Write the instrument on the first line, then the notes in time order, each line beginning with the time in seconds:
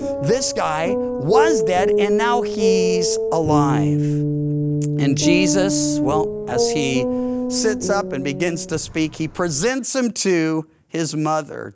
tuba
0.00 C#4
0.84 B3
1.29 A3
1.75 G#3
2.57 A3
3.45 D3
5.21 D4
6.09 G#3
6.53 A#3
6.93 B3
7.81 F#3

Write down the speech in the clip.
this guy was dead and now he's alive. And Jesus, well, as he sits up and begins to speak, he presents him to his mother.